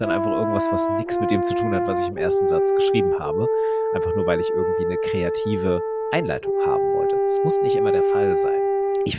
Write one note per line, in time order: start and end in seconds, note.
0.01 1.06 E4
1.06 2.13 F4
2.16 3.22 G4
3.22 6.43 A4
6.43 9.11 G4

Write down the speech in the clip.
dann einfach irgendwas, was nichts mit dem zu tun hat, was ich im ersten Satz geschrieben habe. Einfach nur, weil ich irgendwie eine kreative Einleitung haben wollte. Es muss nicht immer der Fall sein. Ich